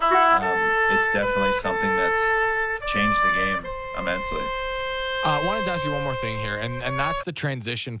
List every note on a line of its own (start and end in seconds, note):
0.00 0.40 E4
0.41 1.21 A4
1.21 1.61 B4
1.63 2.80 A4
2.80 3.61 D5
3.63 6.83 C5
6.83 7.24 C#5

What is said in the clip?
um, it's definitely something that's changed the game immensely. Uh, I wanted to ask you one more thing here, and and that's the transition